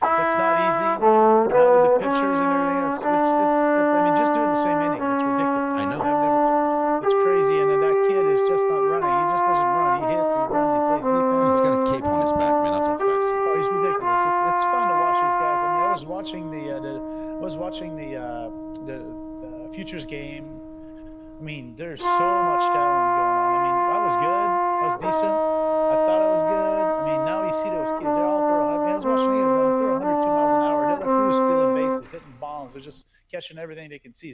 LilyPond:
\new Staff \with { instrumentName = "trombone" } { \time 4/4 \tempo 4 = 60 e'4 a8 b8 cis'4 d'4~ | d'4 cis'4 d'4 g'4~ | g'4 f'4 dis'8 d'8 c'4 | d'4 g'4 f'2 |
dis'1~ | dis'2 f'2~ | f'4 dis'2. | d'4 c'4 d'4 c'4 | }